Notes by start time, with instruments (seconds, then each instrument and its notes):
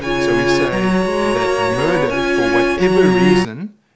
0.00 cello C#3, viola F4, violin C#5 G#5
0.71 cello F#3, viola F#4, violin A#5
1.05 cello G#3
1.36 cello A#3
1.75 cello B3
2.09 cello C#4, viola F4, violin G#5
2.79 cello F#3, viola F#4, violin A#5
3.12 viola F4